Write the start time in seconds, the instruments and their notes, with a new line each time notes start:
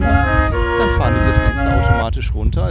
0.00 bassoon C#4, clarinet C#4, oboe G#4, flute F5
0.21 bassoon C4, clarinet D#4, flute D#5
0.50 bassoon A#3, clarinet F4, oboe A#4, flute C#5
1.00 bassoon C4, clarinet D#4, oboe G#4, flute D#5
1.53 bassoon C#4, clarinet C#4, flute F5
1.78 oboe A#4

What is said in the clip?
Ne? dann fahren diese Fenster automatisch runter.